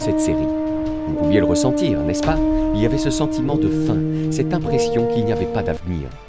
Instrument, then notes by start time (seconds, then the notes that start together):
tuba
0.00 D#4
1.14 D4
2.29 D#4
3.48 D#3
4.64 A#3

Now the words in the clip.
cette série. Vous pouviez le ressentir, n'est-ce pas? Il y avait ce sentiment de faim, cette impression qu'il n'y avait pas d'avenir.